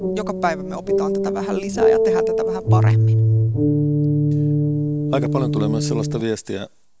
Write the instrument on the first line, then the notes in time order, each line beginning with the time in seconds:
tuba
0.00 F#3
0.86 G3
1.77 A3
2.66 A2
3.54 D3